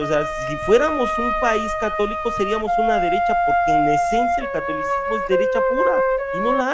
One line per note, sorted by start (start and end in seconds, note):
0.00 2.64 D#5
2.66 4.40 F5
4.40 5.29 C#5
5.30 6.18 C5
6.18 6.61 C#5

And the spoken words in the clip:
o sea, si fuéramos un país católico, seríamos una derecha, porque en esencia el catolicismo es derecha pura, y no la